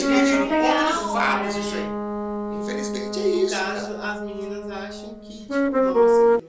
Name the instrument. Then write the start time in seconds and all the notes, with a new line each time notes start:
bassoon
0.00 C#4
0.49 D#4
0.94 G#3
5.48 C#4
5.71 C4
5.93 A#3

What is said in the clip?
vivem num legal, conto de fadas é. isso aí. Infelizmente é No isso. caso, cara. as meninas acham que, tipo, nossa, aquilo